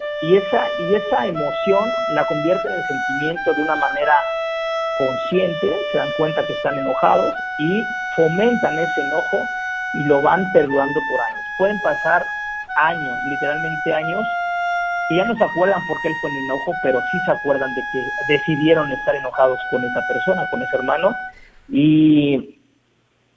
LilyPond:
\new Staff \with { instrumentName = "clarinet" } { \time 4/4 \tempo 4 = 90 d''2 e''2 | fis''4 g''4 e''2 | d''2 e''4 fis''4~ | fis''1 |
a''4 gis''2 fis''4~ | fis''4 f''2 ais''4~ | ais''4 fis''4 gis''2~ | gis''4 fis''2. | }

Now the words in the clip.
y esa, y esa emoción la convierten en sentimiento de una manera consciente, se dan cuenta que están enojados y fomentan ese enojo y lo van perdurando por años. Pueden pasar años, literalmente años, que ya no se acuerdan por qué él fue en enojo, pero sí se acuerdan de que decidieron estar enojados con esa persona, con ese hermano, y